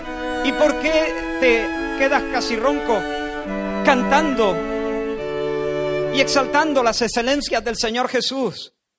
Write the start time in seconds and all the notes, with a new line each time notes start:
0.00 B3 D#4 B4 F#5
0.86 E4 G#5
1.75 C#4 A4
2.60 D4 F#5
3.45 G3 B4 E5
4.31 A3 C#4 A4
5.16 D3 F#4 D5